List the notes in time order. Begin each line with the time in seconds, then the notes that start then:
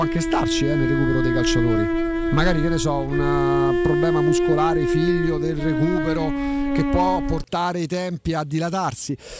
0.00 E4
3.09 F4
5.57 D#4
6.17 C#4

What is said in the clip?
anche starci eh, nel recupero dei calciatori. Magari che ne so, un eh, problema muscolare figlio del recupero che può portare i tempi a dilatarsi.